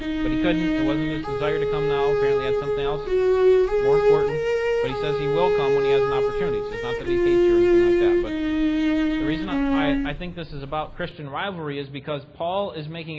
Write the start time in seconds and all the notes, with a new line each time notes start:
0.00 D#4
1.23 G#4
3.06 F#4
3.68 G#4
4.28 A#4
4.89 G#4
6.72 A#4
7.05 F4
8.25 D#4
9.48 C#4